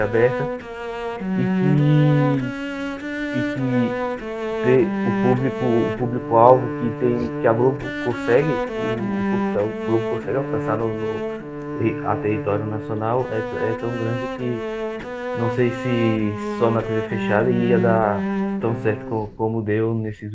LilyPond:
\new Staff \with { instrumentName = "cello" } { \time 4/4 \tempo 4 = 100 b4 ais4 fis4 b4 | cis'4 d'4 b4 a4 | g4 a4 d2~ | d4 d'8 cis'8 b8 a8 g4 |
a4 d4 a4 d4~ | d2 b4 c'4 | a4 b4 c'4 gis4 | a8 g8 fis4 g4 c4 | }